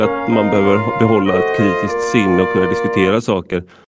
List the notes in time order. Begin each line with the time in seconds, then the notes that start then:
0.00 A#3 C#4 A#4 F5
0.30 C4 D#4
0.62 C#4 F4
1.24 F#4 C5 D#5
1.30 A3
1.57 F4
1.87 A#3 A#4 D5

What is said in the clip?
att man behöver behålla ett kritiskt sinne och kunna diskutera saker.